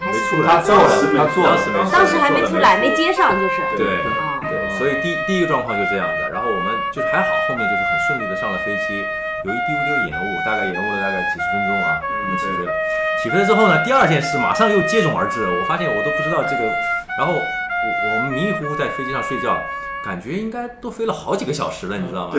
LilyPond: \new Staff \with { instrumentName = "trumpet" } { \time 4/4 \tempo 4 = 95 c''4 g'4 c''4 d''4 | dis''4 c''4 cis''4 dis''4~ | dis''4 f''8 dis''8 cis''4 dis''4 | f''4 dis''2 f''4 |
fis''4 gis''4 f''4 cis''4 | dis''4 f''4 fis''8 f''8 dis''4 | cis''4 dis''4 f''4 fis''4 | f''4 dis''8 cis''2~ cis''8 | }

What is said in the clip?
还是没出来他做了当时没他做了当时没当时还没出来，没接。上就是。对哦对，所以第第一个状况就这样子，然后我们就是还好，后面就是很顺利的上了飞机，有一丢丢延误，大概延误了大概几十分钟啊，嗯我们起飞了。起飞了之后呢，第二件事马上又接踵而至，我发现我都不知道这个，然后我我们迷迷糊糊在飞机上睡觉，感觉应该都飞了好几个小时了，你知道吗？